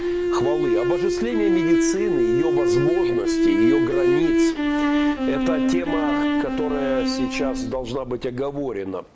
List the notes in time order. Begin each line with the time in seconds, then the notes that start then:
0.00 F4
1.31 E4
1.97 F4
3.24 E4
3.90 F4
4.22 E4
4.56 D4
5.16 C4
5.85 D4
6.45 C4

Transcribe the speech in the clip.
хвалы. Обожествление медицины, ее возможностей, ее границ– это тема, которая сейчас должна быть оговорена.